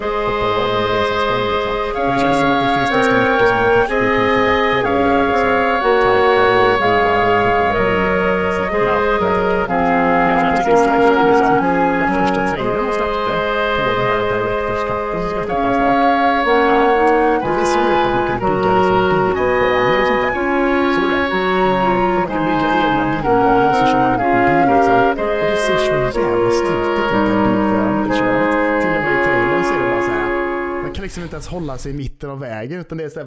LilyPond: <<
  \new Staff \with { instrumentName = "flute" } { \time 4/4 \tempo 4 = 62 dis''2 f''4 g''4 | gis''4 f''4 fis''4 f''4 | dis''2 f''4. fis''8 | gis''4 dis''2. |
f''4 fis''4 gis''4 ais''4 | gis''2 ais''4 gis''4 | fis''4 f''4 dis''4 cis''4~ | cis''4 c''4 cis''2 | }
  \new Staff \with { instrumentName = "oboe" } { \time 4/4 c''2 cis''2 | dis''4 cis''2.~ | cis''4 c''8 ais'8 gis'4 ais'4 | gis'8 ais'8 c''2. |
cis''2 b'4 ais'4 | dis''4 cis''2 c''4 | ais'4 gis'8 ais'8 c''4 ais'4~ | ais'4 gis'2. | }
  \new Staff \with { instrumentName = "clarinet" } { \time 4/4 gis'2. ais'4 | gis'2 fis'4 gis'4 | ais'4 gis'4 c'4 cis'4~ | cis'4 gis'2.~ |
gis'4 cis'8 dis'8 f'4 fis'4~ | fis'4 f'4 fis'8 f'8 dis'4 | cis'8 dis'8 f'8 g'8 gis'8 fis'8 f'4 | dis'2 f'2 | }
  \new Staff \with { instrumentName = "bassoon" } { \time 4/4 gis2 cis'4 c'8 ais8 | c'4 cis'8 c'8 ais4 gis4 | fis4 gis8 fis8 f4 ais4 | f8 fis8 gis2. |
cis'4 ais4 gis4 fis4 | b4 cis'4 fis4 gis4 | ais8 c'8 cis'4 gis4 ais8 gis8 | g4 gis4 cis2 | }
>>